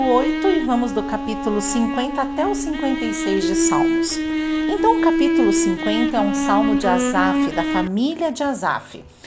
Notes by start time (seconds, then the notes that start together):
0.00 D#4
0.69 C#4
2.73 D#4
3.40 E4
4.10 D#4
4.76 E4
5.77 D#4
6.13 C#4
6.82 B3
7.14 C#4
7.52 D#4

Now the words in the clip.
8 e vamos do capítulo 50 até o 56 de Salmos. Então, o capítulo 50 é um salmo de Asaf, da família de Asaf.